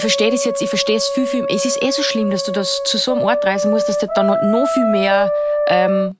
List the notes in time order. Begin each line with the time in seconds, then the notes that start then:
0.00 C#5
3.07 D5
4.08 E5
5.09 D5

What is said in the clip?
verstehe das jetzt, ich verstehe es viel, viel, es ist eh so schlimm, dass du das zu so einem Ort reisen musst, dass du dann noch viel mehr ähm,